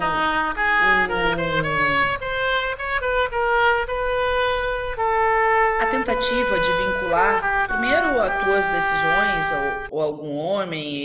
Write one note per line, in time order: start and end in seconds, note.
0.00 0.54 D#4
0.56 1.08 G#4
1.08 1.36 A#4
1.37 1.63 C5
1.63 2.18 C#5
2.20 2.75 C5
2.78 3.01 C#5
3.01 3.28 B4
3.31 3.86 A#4
3.87 4.97 B4
4.97 6.07 A4
6.07 7.16 B4
7.16 7.41 A4
7.41 7.68 G4
7.68 8.23 F#4
8.27 9.89 G4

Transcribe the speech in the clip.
o, a tentativa de vincular primeiro as tuas decisões ou, ou, algum homem.